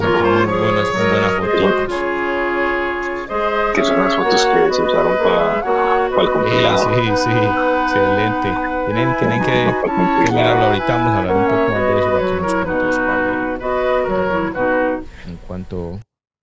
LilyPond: <<
  \new Staff \with { instrumentName = "flute" } { \time 4/4 \tempo 4 = 128 cis''2 dis''2 | cis''2. dis''4 | e''4 fis''4 dis''4. e''8 | fis''4 dis''2 fis''4~ |
fis''2. gis''4~ | gis''4 a''4 fis''4 gis''4 | fis''8 e''8 dis''4 cis''4 b'4~ | b'4 dis''4 cis''4 b'4 | }
  \new Staff \with { instrumentName = "oboe" } { \time 4/4 ais'8 c''8 cis''2 c''4 | gis'2. c''4 | cis''2 b'2 | cis''4 b'2.~ |
b'1~ | b'4 cis''4 b'2 | cis''4. b'4 ais'8 fis'4~ | fis'4 b'4 ais'4 fis'4 | }
  \new Staff \with { instrumentName = "clarinet" } { \time 4/4 f'4 gis'4 ais'4 gis'8 fis'8 | f'2. gis'4~ | gis'4 fis'2 gis'4 | fis'2. dis'4~ |
dis'2. e'4 | fis'4 e'4 fis'4 e'4 | cis'4 fis'4. e'8 dis'4~ | dis'4 fis'4. e'8 dis'4 | }
  \new Staff \with { instrumentName = "bassoon" } { \time 4/4 ais4 f4 fis4 gis4 | cis2. gis4 | cis'4 ais4 b4 ais8 gis8 | ais4 b2.~ |
b2. e'4 | dis'4 cis'4 dis'4 e'4 | ais4 b4 fis4 b,4~ | b,4 b4 fis4 b,4 | }
>>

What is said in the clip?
sacó muy buenas, muy buenas fotos que son las fotos que se usaron para el compilado. Sí, sí, sí, excelente. Tienen, tienen que, mirarlo ahorita, vamos a hablar un poco más de eso para que nos contes, parce, em, en cuanto